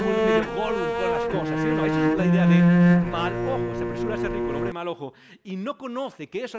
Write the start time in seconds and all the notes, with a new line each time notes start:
0.00 A3
0.44 A#3
1.32 D#3
2.17 F3
3.03 A#2